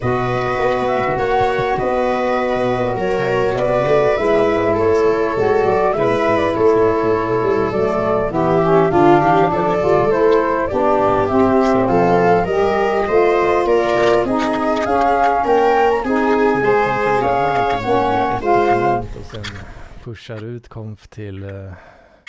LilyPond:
<<
  \new Staff \with { instrumentName = "flute" } { \time 4/4 \tempo 4 = 101 dis''4. e''8 fis''4 dis''4~ | dis''4 cis''4 d''4 e''4 | cis''4. d''8 e''8. d''16 cis''4~ | cis''4 d''4 e''4 f''4 |
d''4 c''4 d''4 e''4 | f''4 dis''2 d''4 | dis''4 f''4 g''8. ais''16 gis''4~ | gis''4 f''4 fis''4 f''4 | }
  \new Staff \with { instrumentName = "viola" } { \time 4/4 b'2 cis''4 b'4~ | b'4 ais'4 b'2 | a'2 b'4 a'4~ | a'2 g'4 f'8 g'8 |
a'2 g'2 | a'4 ais'4 c''4 ais'4 | gis'2 ais'4 gis'4 | c''4 cis''2 c''4 | }
  \new Staff \with { instrumentName = "saxophone" } { \time 4/4 fis'1~ | fis'2. e'4~ | e'4 fis'4 e'2~ | e'4 a4 b8 cis'8 d'4~ |
d'8 f'8 e'4 d'4 c'4~ | c'4 g'4 f'2 | dis'4 cis'2 dis'4 | gis'2 cis'4 f'4 | }
  \new Staff \with { instrumentName = "tuba" } { \time 4/4 b,4 b4 ais4 b4~ | b4 fis4 b8 a8 gis4 | a4 gis8 fis8 gis4 a4~ | a8 g8 fis4 e4 d8 e8 |
f8 g8 a4 b4 c'4 | f4 g4 a4 ais4 | c'4 cis'4 ais4 c'4 | gis4 cis'4 ais4 gis4 | }
>>